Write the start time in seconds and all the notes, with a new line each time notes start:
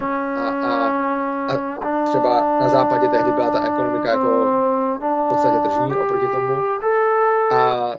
0.00 C#4
1.82 D4
4.09 C4
5.00 D4
5.89 G4
6.81 A4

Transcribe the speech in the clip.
a, a, a třeba na západě tehdy byla ta ekonomika jako v podstatě tržní oproti tomu. A